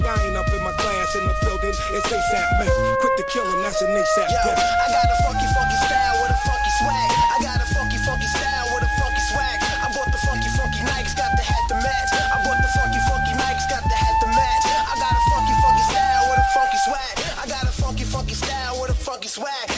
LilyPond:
\new Staff \with { instrumentName = "flute" } { \time 4/4 \tempo 4 = 113 dis''1 | f''4 c''4 cis''4 dis''4 | f''2 g''2 | gis''4 ais''4 gis''2~ |
gis''1~ | gis''4 g''8 gis''16 ais''16 g''2~ | g''2 a''2 | ais''4 a''4 g''2 | }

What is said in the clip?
Y'all ain't up in my class in the building, it's ASAP meth. Quick to kill him, that's an ASAP Yo, death. I got a funky, funky style with a funky swag. I got a funky, funky style with a funky swag. I bought the funky, funky Nikes, got the hat to match. I bought the funky, funky Nikes, got the hat to match. I got a funky, funky style with a funky swag. I got a funky, funky style with a funky swag.